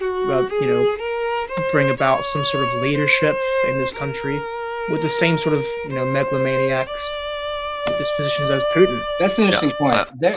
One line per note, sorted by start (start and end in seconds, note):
0.00 0.49 F#4
0.49 0.98 G#4
0.98 1.48 A#4
1.48 1.97 C5
1.97 2.93 C#5
2.93 3.91 C5
3.93 5.89 A#4
5.90 6.86 C5
6.86 10.06 D5